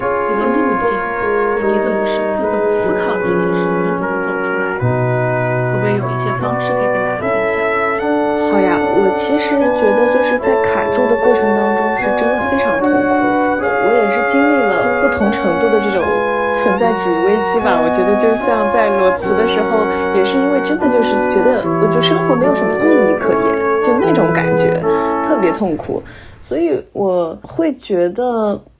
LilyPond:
<<
  \new Staff \with { instrumentName = "trumpet" } { \time 4/4 \tempo 4 = 75 cis''2. b'4~ | b'4 ais'4 b'4. cis''8 | d''4 e''4 fis''2 | gis''4 a''2 gis''4 |
fis''4 f''2 fis''4 | gis''4 ais''4 gis''2 | fis''2 b'4 cis''4 | d''4 cis''4 b'4 a'4 | }
  \new Staff \with { instrumentName = "horn" } { \time 4/4 gis'4 ais'2 gis'4~ | gis'4 fis'2. | b'4 a'2. | b'4 cis''2 d''8 cis''8~ |
cis''8 b'8 cis''2. | b'4 ais'4 dis''4 cis''4 | ais'2 fis'4 g'4 | fis'4 e'8 a'4 gis'8 e'4 | }
  \new Staff \with { instrumentName = "trombone" } { \time 4/4 f'2 dis'2 | cis'2 dis'4. e'8 | fis'4 e'4 d'2~ | d'4 e'4 fis'4. f'8 |
fis'4 gis'2 cis'4 | f'4 fis'2 f'4 | cis'2 d'4 e'4 | a8 b8 cis'8. d'16 e'8 b8 cis'4 | }
  \new Staff \with { instrumentName = "tuba" } { \time 4/4 cis'8 c'8 ais8 gis8 g4 gis8 fis8 | f4 fis4 b,2 | b4 cis'4 d'4 cis'4 | b4 a8 gis8 a4 b8 cis'8 |
d'4 cis'4. b8 ais4 | gis4 fis4 b4 cis'4 | fis2 b4 e4 | fis8 gis8 a4 e4 a4 | }
>>